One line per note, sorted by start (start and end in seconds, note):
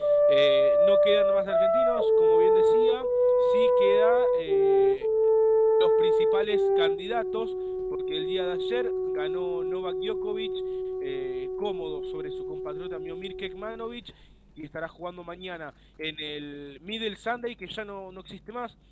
0.00 1.48 D5
1.48 1.98 E5
1.98 2.98 A4
3.00 4.46 B4
4.46 4.96 G4
5.00 6.48 A4
6.48 6.97 G4
6.97 13.97 F#4